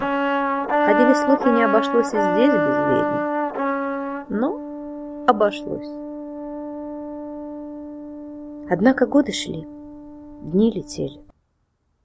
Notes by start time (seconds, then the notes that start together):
0.00 C#4
0.69 D4
1.41 C#4
2.13 D4
3.55 C#4
4.25 D4